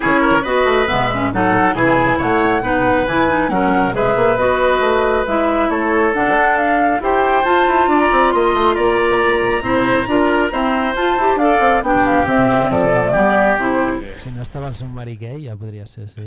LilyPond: <<
  \new Staff \with { instrumentName = "flute" } { \time 4/4 \tempo 4 = 137 cis''4 dis''4 e''4 fis''4 | gis''4 fis''2 gis''4 | fis''4 e''4 dis''2 | e''4 cis''4 fis''4 f''4 |
g''4 a''4~ a''16 ais''8. c'''4 | ais''1~ | ais''4 a''4 f''4 g''8 f''8 | e''4 d''2 c''4 | }
  \new Staff \with { instrumentName = "oboe" } { \time 4/4 gis'8 ais'8 b'2 a'4 | gis'4 cis''4 b'2 | ais'4 b'2.~ | b'4 a'2. |
c''2 d''4 dis''4 | d''2 c''4 ais'4 | c''2 d''4 g'4~ | g'4 a'4 g'2 | }
  \new Staff \with { instrumentName = "clarinet" } { \time 4/4 e'4 fis'4 b8 cis'8 dis'4 | e'2 dis'4 e'8 dis'8 | cis'4 gis'4 fis'2 | e'2 d'2 |
g'4 f'2.~ | f'2 e'4 f'4 | c'4 f'8 g'8 a'4 d'4 | c'4. b16 a16 b4 e'4 | }
  \new Staff \with { instrumentName = "bassoon" } { \time 4/4 cis'4 b8 a8 gis4 fis4 | e4 a4 b4 e4 | fis4 gis8 ais8 b4 a4 | gis4 a4 d'2 |
e'4 f'8 e'8 d'8 c'8 ais8 a8 | ais2 c'4 d'4 | e'4 f'8 e'8 d'8 c'8 b4 | c'4 f4 g4 c4 | }
>>